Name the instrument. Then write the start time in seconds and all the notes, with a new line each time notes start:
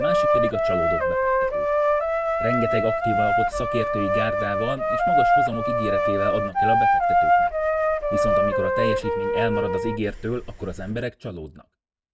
flute
0.00 D5
0.52 E5
1.00 C5
1.50 D5
2.00 E5
3.00 F5
3.51 D5
4.77 D#5
4.99 F5
5.50 D5
6.54 G5
6.99 F5
7.50 D#5
8.01 D5
8.51 C5
9.02 A#4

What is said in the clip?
másik pedig a csalódott befektetők. Rengeteg aktív alapot szakértői gárdával és magas hozamok ígéretével adnak el a befektetőknek. Viszont amikor a teljesítmény elmarad az ígértől, akkor az emberek csalódnak.